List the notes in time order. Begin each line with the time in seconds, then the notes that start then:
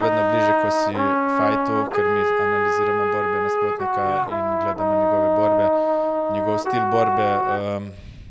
0.00 D#4
0.95 C#4
1.91 G#4
3.79 F#4
4.29 E4
4.77 D#4
6.65 F#4